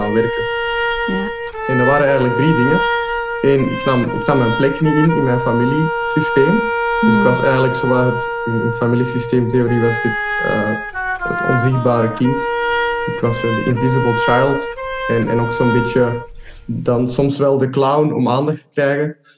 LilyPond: \new Staff \with { instrumentName = "oboe" } { \time 4/4 \tempo 4 = 118 ais'2. a'4 | ais'2. c''4 | ais'4. a'8 ais'2~ | ais'1~ |
ais'2. gis'4~ | gis'4. fis'8 f'4 dis'4 | ais'2 c''4 ais'4~ | ais'4 c''4 ais'2 | }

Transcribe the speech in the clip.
aan werken. Ja. En dat waren eigenlijk drie dingen. Eén, ik nam, ik nam mijn plek niet in in mijn familiesysteem. Dus ik Hmm. was eigenlijk zo wat het, in, in familiesysteemtheorie was ik het, eh, het onzichtbare kind. Ik was eh, de invisible child. En, en ook zo'n beetje dan soms wel de clown om aandacht te krijgen.